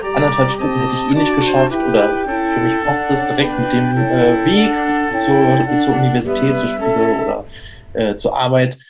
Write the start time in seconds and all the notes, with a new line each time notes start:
0.00 G3 G4 D5 A#5
0.57 C4 D#5 A5
1.12 D4 F#4 D5
1.45 C5
1.70 E4 G4 B4 G5
2.24 C#4 E4 A4
2.84 D4 F#5
3.12 C#4
3.39 B3 B4 G5
3.95 C#4 E4 A4
4.51 D4 F#5
5.10 C#4 E4 G5
5.64 D4 F#5
6.23 G3 B3 B4 E5
6.77 A3 C#4 A4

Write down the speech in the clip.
Anderthalb Stunden hätte ich eh nicht geschafft oder für mich passt es direkt mit dem äh, Weg zur, zur Universität, zur Schule oder äh, zur Arbeit.